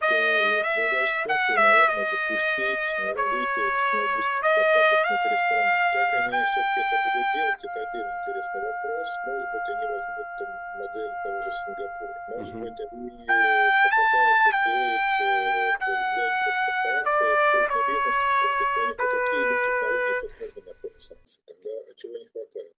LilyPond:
\new Staff \with { instrumentName = "trumpet" } { \time 4/4 \tempo 4 = 95 dis''4 e''4 fis''8 e''8 dis''4~ | dis''4 cis''2 dis''4 | f''2 g''2 | f''1~ |
f''1~ | f''4 g''4 a''4 g''4~ | g''4 fis''2 d''4 | cis''2 b'2 | }